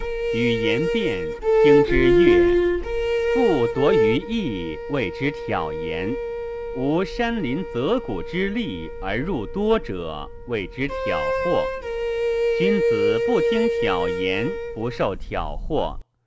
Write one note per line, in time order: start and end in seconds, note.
0.00 1.39 A#4
1.41 1.87 A4
1.87 2.81 F4
2.83 3.74 A#4
3.74 4.20 A4
4.20 10.87 A#4
10.88 11.81 C5
11.81 14.98 A#4